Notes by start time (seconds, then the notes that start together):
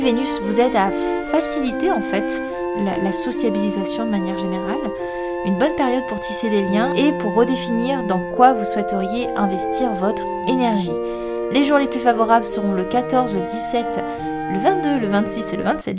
0.00 A#3 D4 A#4
0.41 C4 D#4
0.82 D4 F4 A4 F5
1.25 A#4 D5
1.66 C4 E4 C5 G5
2.48 F4 A5
2.93 E4
3.32 D4 D5 A#5
4.14 E4 G4 C5
4.98 F4 A5
6.67 F3
8.31 A3 F5
9.18 A#3 E4 G5
9.59 A3
10.00 G3 F4 A5
10.42 F3
10.84 A#3 A#4 D5
12.08 G#3
12.48 G3 D#4 D#5
12.91 D#3
13.33 A#3 F5
13.76 D4
14.16 D#3 D#4 G5
14.98 G3 D#5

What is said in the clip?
Vénus vous aide à faciliter en fait la sociabilisation de manière générale une bonne période pour tisser des liens et pour redéfinir dans quoi vous souhaiteriez investir votre énergie. Les jours les plus favorables seront le 14, le 17, le 22, le 26 et le 27